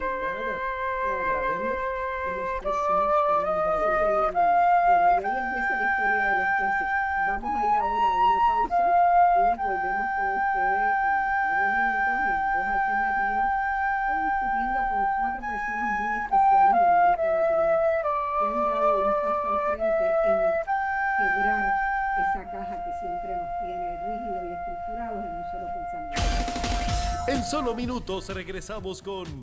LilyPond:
\new Staff \with { instrumentName = "flute" } { \time 4/4 \tempo 4 = 69 c''2. d''4 | dis''4 f''4 g''2~ | g''8 gis''8 ais''4 f''4 g''4~ | g''1~ |
g''4.~ g''16 gis''4 g''8 f''8 e''16~ | e''8. d''2 e''4 g''16~ | g''4.~ g''16 f''2~ f''16~ | f''1 | }